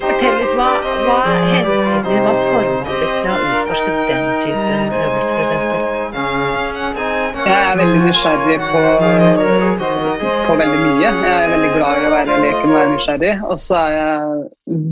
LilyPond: <<
  \new Staff \with { instrumentName = "violin" } { \time 4/4 \tempo 4 = 147 c''4. d''8 dis''4 d''4~ | d''4 c''2 dis''4 | f''4 g''2 ais''4 | gis''2. f''4~ |
f''8 fis''8 gis''4 fis''4 gis''4~ | gis''4 fis''4 f''8 dis''8 cis''4 | dis''2 f''4 fis''4 | gis''4 fis''4 f''8 dis''8 cis''4 | }
  \new Staff \with { instrumentName = "saxophone" } { \time 4/4 g'4 c''8 b'8 c''2 | b'4 g'2 c''4~ | c''8 ais'2.~ ais'8 | c''2. gis'4~ |
gis'2 cis''4 c''4 | cis''4. c''8 cis''8 c''8 ais'4 | c''8 ais'8 c''4 cis''2 | dis''4 cis''4 c''4 ais'4 | }
  \new Staff \with { instrumentName = "trombone" } { \time 4/4 dis'8 f'8 g'2 gis'4 | g'8 f'8 dis'2 g'4 | f'4 dis'2.~ | dis'2. cis'4~ |
cis'4 dis'4 cis'4 gis'8 fis'8 | f'4 fis'4 gis'4 ais'8 gis'8 | fis'4 gis'2.~ | gis'4 cis'8 dis'8 f'2 | }
  \new Staff \with { instrumentName = "cello" } { \time 4/4 c'8 d'8 dis'8 d'8 c'4 f4 | g4 c2 c'4 | d'4 dis'2 g4 | gis2. cis4 |
cis'4 c'4 ais4 f4 | ais4 dis4 f4 fis4 | dis4 gis4 cis'2 | c'4 ais4 a4 ais4 | }
>>